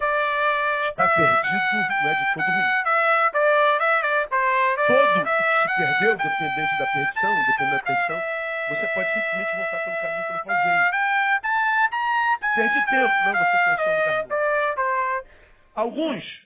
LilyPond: \new Staff \with { instrumentName = "trumpet" } { \time 4/4 \tempo 4 = 126 d''2 e''4 fis''4 | g''4 fis''4 e''4 d''4 | e''8 d''8 c''4 d''4 e''4 | fis''4 g''2 a''4 |
g''8 f''8 e''2.~ | e''2 f''4 g''4 | a''4 ais''4 gis''4 g''4 | f''4 dis''4 d''4 c''4 | }